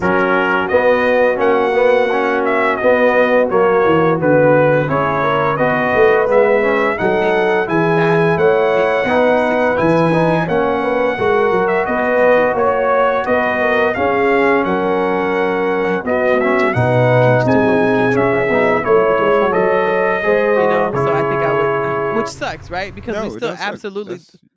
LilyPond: <<
  \new Staff \with { instrumentName = "trumpet" } { \time 4/4 \tempo 4 = 86 ais'4 dis''4 fis''4. e''8 | dis''4 cis''4 b'4 cis''4 | dis''4 e''4 fis''4 gis''4 | fis''2 gis''4 fis''4~ |
fis''8. e''16 dis''4 cis''4 dis''4 | f''4 fis''2 dis''8 e''8 | fis''4 gis''4 e''4 cis''4 | dis''2 cis''2 | }
  \new Staff \with { instrumentName = "horn" } { \time 4/4 fis'1~ | fis'2. gis'8 ais'8 | b'2 a'4 gis'4 | cis''4 b'2 cis''8 b'8 |
ais'4 b'4 cis''4 b'8 ais'8 | gis'4 ais'2 fis'4 | b'4 gis'2 cis''4~ | cis''4 c''4 gis'2 | }
  \new Staff \with { instrumentName = "trombone" } { \time 4/4 cis'4 b4 cis'8 b8 cis'4 | b4 ais4 b4 e'4 | fis'4 b8 cis'8 dis'4 e'4~ | e'4 dis'4 e'8 dis'8 cis'4 |
fis'1 | cis'2. b8 cis'8 | dis'2 cis'8 dis'8 e'4 | a'4 gis'8 fis'8 e'2 | }
  \new Staff \with { instrumentName = "tuba" } { \time 4/4 fis4 b4 ais2 | b4 fis8 e8 d4 cis'4 | b8 a8 gis4 fis4 e4 | a4 b4 e4 ais4 |
gis8 fis8 b4 ais4 b4 | cis'4 fis2 b4 | b,4 c'4 cis'8 b8 a8 gis8 | fis4 gis4 cis2 | }
>>